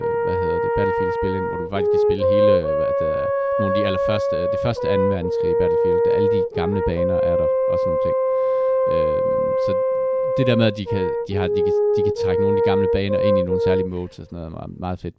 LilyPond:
\new Staff \with { instrumentName = "horn" } { \time 4/4 \tempo 4 = 138 ais'1 | gis'4 c''4 cis''2~ | cis''2. b'4 | ais'2. gis'8 ais'8 |
c''1~ | c''1~ | c''4 ais'4 gis'2 | ais'2 c''4 ais'4 | }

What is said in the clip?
hvad hedder det, Battlefield-spil ind, hvor du faktisk kan spille hele, hvad det er, nogle af de allerførste, det første 2. verdenskrig i Battlefield, alle de gamle baner er der, og sådan nogle ting. Øh, så det der med, at de kan, de, har, de, kan, de kan trække nogle af de gamle baner ind i nogle særlige modes og sådan noget, er meget, meget fedt,